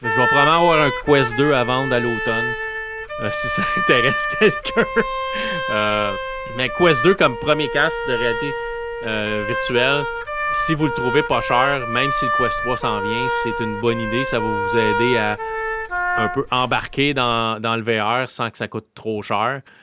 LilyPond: \new Staff \with { instrumentName = "oboe" } { \time 4/4 \tempo 4 = 117 a'4 b'4 a'8 gis'8 a'4~ | a'2 d''2~ | d''4 c''2.~ | c''4 d''4 ais'2~ |
ais'2 c''4 ais'4 | d''4 ais'4 c''4 d''4~ | d''4 ais'2 c''4 | ais'2 a'4 f'4 | }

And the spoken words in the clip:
Je dois probablement avoir un Quest 2 à vendre à l'automne. Euh, si ça intéresse quelqu'un. Euh, mais Quest 2 comme premier casque de réalité euh, virtuelle, si vous le trouvez pas cher, même si le Quest 3 s'en vient, c'est une bonne idée. Ça va vous aider à un peu embarquer dans, le VR sans que ça coûte trop cher.